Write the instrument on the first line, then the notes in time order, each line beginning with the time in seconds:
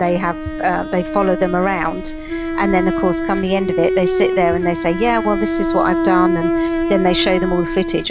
viola
0.02 D#4
2.29 E4
3.45 F#4
4.60 E4